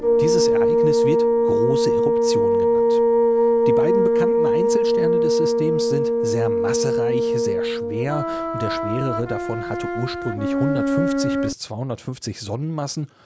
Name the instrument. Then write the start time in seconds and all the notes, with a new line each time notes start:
bassoon
0.00 A#3
8.06 E4
9.25 F4
10.36 C#4